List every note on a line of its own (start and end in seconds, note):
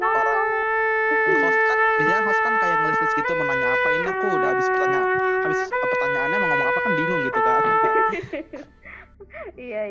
0.00 3.24 A4
3.24 4.05 B4
4.06 5.68 F#4
5.71 7.33 B4
7.33 8.14 A4